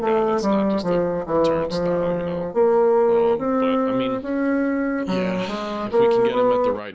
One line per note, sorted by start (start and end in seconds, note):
0.00 0.41 A3
0.41 0.83 G3
0.83 1.25 F3
1.26 1.68 E3
1.69 2.53 F3
2.53 3.38 A#3
3.38 4.22 C4
4.22 5.06 C#4
5.06 5.47 F#3
5.47 5.89 G#3
5.91 6.31 A#3
6.31 6.73 B3